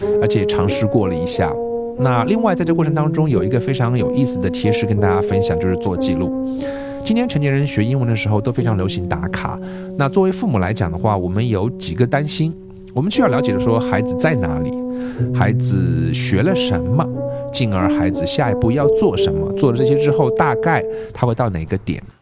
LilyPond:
\new Staff \with { instrumentName = "tuba" } { \time 4/4 \tempo 4 = 91 gis4 cis'8 b8 ais4 b4 | e4 fis4 b4 ais8 gis8 | ais4 c'4 cis'2~ | cis'4 f4 fis2~ |
fis1 | b2. b,4~ | b,4 b4 cis'4 d'8 cis'8 | b8 a8 g4 a2 | }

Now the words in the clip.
而且尝试过了一下。那另外在这过程当中有一个非常有意思的贴士跟大家分享，就是做记录。今天成年人学英文的时候都非常流行打卡。那作为父母来讲的话，我们有几个担心，我们需要了解的说孩子在哪里，孩子学了什么，进而孩子下一步要做什么，做了这些之后大概他会到哪个点。